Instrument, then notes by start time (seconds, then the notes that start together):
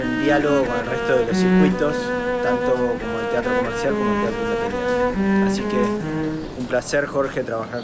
cello
0.00 D#4
0.43 C#4
0.66 B3
0.84 A#3
1.31 F#3
1.71 B3
3.01 A#3
3.43 B3
3.66 A#3
3.87 G#3
4.29 A#3
4.71 B3
5.14 G3
5.59 G#3
6.00 D#3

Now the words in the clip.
el diálogo con el resto de los circuitos, tanto como el teatro comercial como el teatro independiente. Así que un placer, Jorge, trabajar